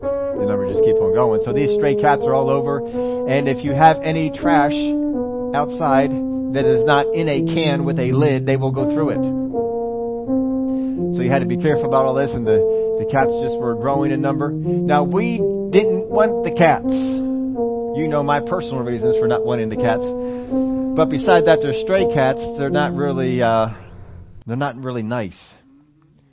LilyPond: \new Staff \with { instrumentName = "tuba" } { \time 4/4 \tempo 4 = 82 cis'8 b8 a4 gis4 ais4 | b4 cis'4 d'4 b4 | c'4 a4 e4 c4 | d'8 c'8 ais4 c'4 f4 |
ais4 a4 ais4 dis4 | f4 g8 a8 ais4 c'4 | ais2 a4 b4 | c'4 a4 ais4 f4 | }